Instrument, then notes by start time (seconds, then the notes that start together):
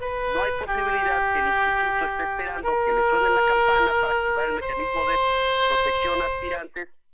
oboe
0.00 B4
0.66 G4
2.63 A#4
4.60 C5